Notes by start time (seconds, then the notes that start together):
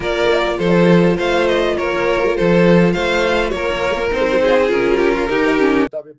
0.00 A#3 F4 A#4 D5
0.58 F3 A4 C5
1.16 A3 C5 F5
1.47 D#5
1.77 A#3 A#4 C#5
2.36 F3 A4 C5
2.92 A3 C5 F5
3.50 A#3 A#4 C#5
4.10 C4 D#4 C5
4.41 G#4
4.67 C#4 F4 A#4
4.97 G4
5.12 F4
5.29 D#4 G4
5.59 C#4